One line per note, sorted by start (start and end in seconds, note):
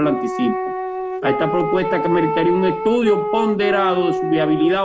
0.01 1.21 F#4
1.21 1.79 G#4
1.79 2.99 A4
3.01 3.57 G#4
3.57 4.77 F#4